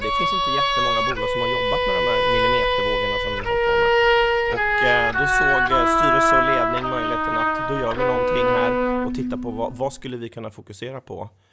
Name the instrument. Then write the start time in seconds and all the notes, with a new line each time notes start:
oboe
0.00 C#5
1.16 B4
3.44 A#4
4.55 G#4
5.13 F#4
5.69 E4
6.81 D#4
7.96 B3